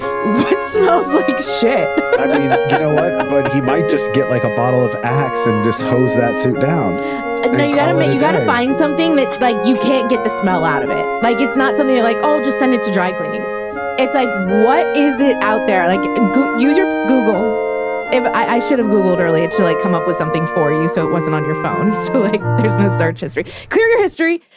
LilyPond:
<<
  \new Staff \with { instrumentName = "trumpet" } { \time 4/4 \tempo 4 = 83 cis''4. dis''8 f''4 g''4 | gis''4 dis''2 cis''4 | dis''4 f''2 fis''4 | gis''2 fis''4 f''4 |
dis''2. f''4 | g''4 gis''4 f''4 g''4 | f''2 dis''2 | d''4 c''2 ais'4 | }
  \new Staff \with { instrumentName = "horn" } { \time 4/4 gis'4 ais'8 c''8 cis''2 | dis''8 cis''8 c''2 ais'4 | gis'2 ais'2 | cis''4 c''4 cis''8 gis'4 ais'8 |
c''2. cis''4~ | cis''4 c''4 ais'2 | c''4 ais'8 gis'8 g'4 c''4 | ais'2 a'4 f'4 | }
  \new Staff \with { instrumentName = "trombone" } { \time 4/4 f'4 fis'4 gis'4 ais'4 | gis'2. f'4 | dis'4 cis'2. | gis'4 fis'8 f'4 dis'8 f'8 g'8 |
gis'1 | ais'4 dis'4 f'4 dis'4~ | dis'4 d'4 dis'4 f'4~ | f'4 g'4 f'8 dis'8 d'4 | }
  \new Staff \with { instrumentName = "tuba" } { \time 4/4 cis'4 fis4 cis'4 c'8 ais8 | c'8 cis'8 gis2 ais4 | c'4 cis'4 ais4 fis4 | f8 fis8 gis4 ais8 c'8 cis'4 |
gis2. cis'4 | ais4 c'4 d'4 dis'4 | a4 ais4 c'8 ais8 a4 | ais4 dis4 f4 ais,4 | }
>>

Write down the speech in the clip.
what smells like shit? I mean, you know what? But he might just get like a bottle of Axe and just hose that suit down. Uh, no, you gotta call it make a you gotta day. find something that like you can't get the smell out of it. Like it's not something that like, oh, just send it to dry cleaning. It's like, what is it out there? Like, go- use your f- Google. If I, I should have Googled earlier to like come up with something for you, so it wasn't on your phone. So like, there's no search history. Clear your history